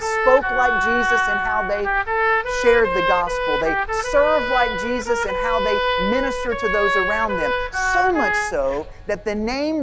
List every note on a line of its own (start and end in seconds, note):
0.00 0.41 A4
0.41 1.83 F#4
1.83 2.03 G4
2.06 2.44 A4
2.44 2.83 B4
2.83 3.23 C5
3.26 3.64 B4
3.64 3.85 G4
3.87 4.03 A4
4.03 5.04 B4
5.05 5.26 A#4
5.27 6.49 B4
6.50 7.28 C#5
7.28 7.68 B4
7.72 8.13 F#4
8.14 8.54 G#4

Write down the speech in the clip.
spoke like Jesus in how they shared the gospel. They served like Jesus in how they ministered to those around them. So much so that the name